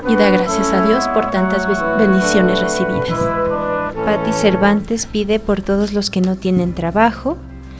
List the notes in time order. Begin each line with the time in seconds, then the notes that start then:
0.00 B3 D4 F#4 B4
0.44 A3 C#4 E4 C#5
0.89 G#3 B3
1.31 F#3 A3 F#4
1.76 E3
2.18 D3 B4
3.06 E3 G#3 E4
3.49 D4
3.92 A2 E3 C#4 A4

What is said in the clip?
Y da gracias a Dios por tantas bendiciones recibidas. Patti Cervantes pide por todos los que no tienen trabajo,